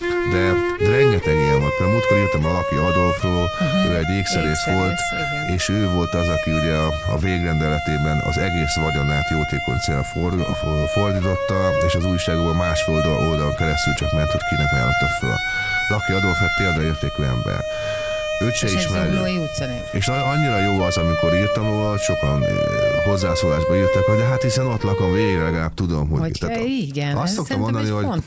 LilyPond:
\new Staff \with { instrumentName = "violin" } { \time 4/4 \tempo 4 = 75 f'4 gis'8 ais'8 c''4 cis''4 | dis''4 f''2 dis''4~ | dis''4 f''2.~ | f''4 dis''4 cis''4 dis''4~ |
dis''4 f''8 dis''8 f''4 fis''4 | f''4 dis''2.~ | dis''4 f''4 d''4 dis''4 | d''4 c''2 ais'4 | }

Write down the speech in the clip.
De, de rengeteg ilyen volt. Például múltkor írtam a Laki Adolfról, uh-huh. ő egy ékszerész, Ékszerész, volt, igen. és ő volt az, aki ugye a, a végrendeletében az egész vagyonát jótékony célra for, fordította, és az újságokban másfél oldal, oldalon keresztül csak ment, hogy kinek ajánlotta föl. Laki Adolf egy példaértékű ember. Őt se ismerjük. És annyira jó az, amikor írtam róla, sokan eh, hozzászólásba írtak, hogy de hát hiszen ott lakom, végre legalább tudom, hogy... Hogy igen, azt szoktam mondani, hogy